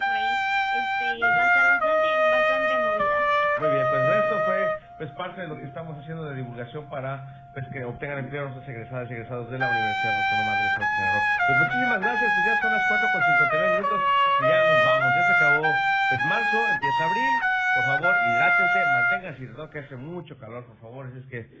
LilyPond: \new Staff \with { instrumentName = "trumpet" } { \time 4/4 \tempo 4 = 100 g''2 f''4 dis''4~ | dis''4 d''4 dis''2 | f''1~ | f''1 |
g''2 gis''4 f''8 fis''8 | gis''4 fis''4 f''8 dis''8 cis''4 | dis''4 f''4 g''4 gis''4 | ais''4 fis''4 f''2 | }